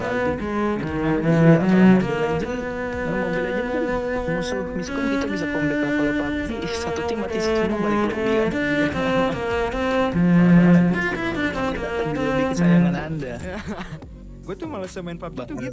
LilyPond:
\new Staff \with { instrumentName = "cello" } { \time 4/4 \tempo 4 = 148 b4 gis4 dis4 e4 | fis4 ais4 b2~ | b1 | cis'4 d'2. |
ais2 a4 gis4 | a4 d'4 c'4 ais4 | c'4 f2 f'8 e'8 | d'8 c'8 ais4 c'4 f4 | }